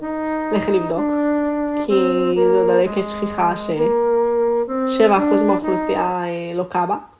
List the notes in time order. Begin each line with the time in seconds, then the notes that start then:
0.00 D#4
0.94 D4
1.88 C4
2.35 A#3
2.85 G#3
3.75 A#3
4.67 C4
5.16 D4
5.61 D#4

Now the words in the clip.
לכי לבדוק. כי זו דלקת שכיחה ש-7% מהאוכלוסייה אה, לוקה בה,